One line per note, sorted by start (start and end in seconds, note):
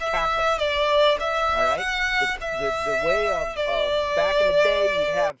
0.00 0.58 E5
0.58 1.17 D5
1.20 1.77 E5
1.77 2.37 F#5
2.40 3.56 E5
3.56 5.30 D5